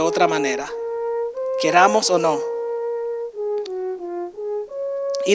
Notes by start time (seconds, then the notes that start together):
0.00 G#4
0.68 A#4
1.33 C5
2.02 A#4
3.33 G#4
3.64 F#4
3.98 F4
4.33 G#4
4.68 C#5